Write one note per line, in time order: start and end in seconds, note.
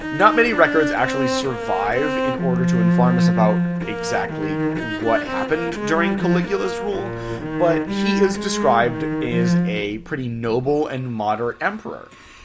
0.00 0.48 D#4
0.50 0.97 D4
0.97 1.45 C4
1.45 1.92 A#3
1.93 2.38 C4
2.38 3.81 F3
3.83 4.29 A#3
4.29 4.77 D#3
4.78 5.02 D#4
5.03 5.26 D4
5.26 5.49 C4
5.49 5.73 A#3
5.74 5.95 G#3
5.95 6.18 G3
6.19 6.43 F3
6.45 6.93 A#3
6.94 7.40 A#2
7.40 7.87 D#3
7.87 8.34 G3
8.35 8.82 G#3
8.82 9.30 D#3
9.30 9.77 F3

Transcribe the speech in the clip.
not many records actually survive in order to inform us about exactly what happened during Caligula's rule, but he is described as a pretty noble and moderate emperor